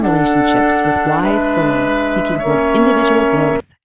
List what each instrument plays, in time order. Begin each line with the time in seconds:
0.00 bassoon D4, clarinet D4, oboe A4, flute F#5
1.22 bassoon G#3, oboe B4, flute E5
2.39 bassoon A#3, clarinet C#4, oboe C#5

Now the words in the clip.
relationships with wise souls seeking both individual growth